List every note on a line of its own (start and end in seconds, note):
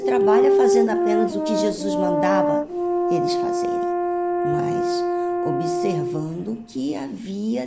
0.00 0.88 G4
0.88 1.29 F4
1.29 1.74 D#4
1.78 2.67 D4
2.68 6.26 F4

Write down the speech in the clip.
trabalha fazendo apenas o que Jesus mandava eles fazerem, mas observando o que havia